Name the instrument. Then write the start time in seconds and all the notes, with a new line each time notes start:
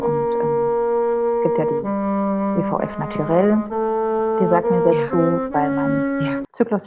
bassoon
0.00 A#3
1.82 G3
2.78 G#3
3.69 A3
4.62 A#3
5.08 C4
5.50 C#4